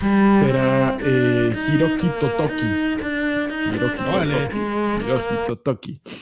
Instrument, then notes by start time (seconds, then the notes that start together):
cello
0.01 G3
0.48 C4
1.01 D4
1.54 D#4
1.99 A#3
2.48 D#4
3.01 D4
3.49 D#4
3.76 D4
3.97 C4
4.25 A#3
4.51 G#3
5.00 A#3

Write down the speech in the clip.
será eh, Hiroki Totoki. Hiroki Órale. Totoki. Hiroki Totoki.